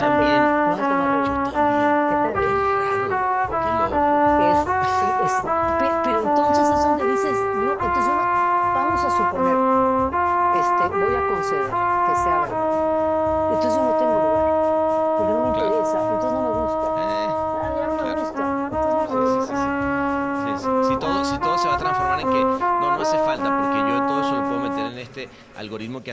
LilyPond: \new Staff \with { instrumentName = "trombone" } { \time 4/4 \tempo 4 = 77 d'4 cis'4 d'4 g'4 | fis'8 e'8 d'4 fis'4 e'4 | d'4 g'4 f'2 | c'4 f'4 g'4 f'4 |
dis'1~ | dis'2.~ dis'8 cis'8 | dis'8 c'8 cis'4. c'8 cis'8 f'8 | fis'8 c'8 f'8 dis'8 cis'2 | }